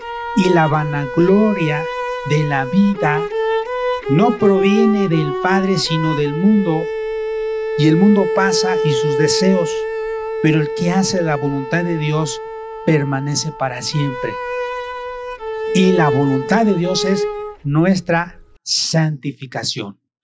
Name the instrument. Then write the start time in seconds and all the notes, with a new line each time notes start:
violin
0.00 A#4
0.75 B4
2.96 G#4
3.31 A4
3.65 B4
4.03 G#4
4.39 G4
5.11 F#4
5.85 B4
6.24 A4
13.92 B4
15.38 A4
16.82 G#4